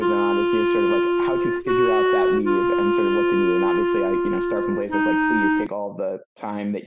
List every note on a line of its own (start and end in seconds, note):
0.00 1.62 F4
1.64 2.42 F#4
2.42 4.85 F4
4.89 5.66 D#4